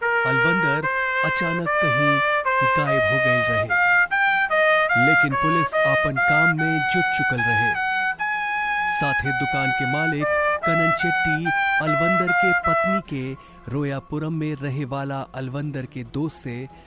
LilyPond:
\new Staff \with { instrumentName = "trumpet" } { \time 4/4 \tempo 4 = 147 ais'2 c''2 | d''2 c''4 dis''4~ | dis''4 f''4 g''4 dis''4 | f''4 cis''4 dis''4 f''4 |
fis''2 gis''4 fis''4 | gis''2~ gis''8. fis''4~ fis''16~ | fis''4 d''4 e''4 fis''4 | g''4 e''4 f''4 e''4 | }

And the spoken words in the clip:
अलवंदर अचानक कहीं गायब हो गए रहे। लेकिन पुलिस आपन काम में जुट चुकल रहे। साथे दुकान के मालिक कनन चेट्टी अलवंदर के पत्नी के रोयापुरम में रहे वाला अलवंदर के दोस्त से